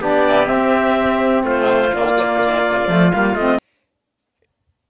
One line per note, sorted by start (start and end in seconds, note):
0.00 0.48 B3
0.00 0.45 D4
0.00 1.45 G4
0.00 0.46 D5
0.45 1.89 C4
0.45 1.43 C4
0.45 1.42 E5
1.43 1.91 A3
1.43 3.59 F4
1.43 1.94 C5
1.93 2.87 A#3
1.93 3.11 D5
2.87 3.11 F3
2.87 3.11 A3
3.11 3.35 G3
3.11 3.37 A#3
3.11 3.34 F5
3.34 3.58 A3
3.34 3.59 C4
3.34 3.58 D#5